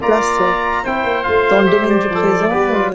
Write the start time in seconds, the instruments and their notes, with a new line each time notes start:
0.00 tuba A#3, trombone F4, oboe D5, trumpet A#5
0.83 tuba C4, trombone E4, oboe C5, trumpet G5
1.03 tuba A#3
1.23 tuba A3, trombone F4, trumpet F5
1.66 tuba G3, trombone G4, trumpet E5
1.89 trumpet D5
2.09 tuba F3, trombone A4
2.49 tuba G3, trombone G4, oboe B4
2.72 trombone F4